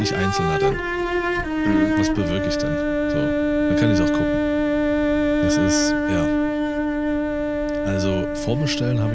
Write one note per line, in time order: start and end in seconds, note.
0.00 0.72 G4
0.72 1.43 F4
1.43 2.15 D#4
2.17 9.14 D4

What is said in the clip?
ich Einzelner denn? Mhm. Was bewirke ich denn? So, dann kann ich es auch gucken. Das ist, ja, also vorbestellen habe